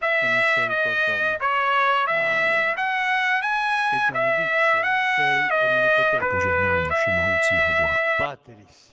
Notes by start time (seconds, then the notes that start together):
0.01 E5
0.69 D#5
1.40 C#5
2.06 E5
2.76 F#5
3.42 G#5
4.14 E5
4.83 F#5
5.50 D#5
6.21 B4
6.90 E5